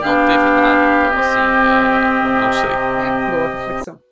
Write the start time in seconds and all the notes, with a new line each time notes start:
0.00 B3 D4 G4 F5
1.10 C4 D#5
2.22 C3